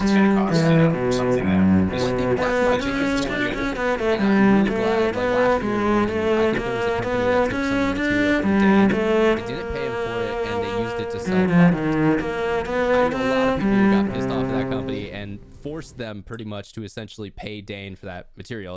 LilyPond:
\new Staff \with { instrumentName = "cello" } { \time 4/4 \tempo 4 = 128 g4 e4 b,4 fis,4 | b,4 b4 cis'4 d'8 cis'8 | b8 a8 g4 a4 b4 | gis4 a4 ais4 b4 |
cis'4 d'4 g4 a4 | ais1 | fis8 f8 dis4 ais4 b4 | c'4 g4 c2 | }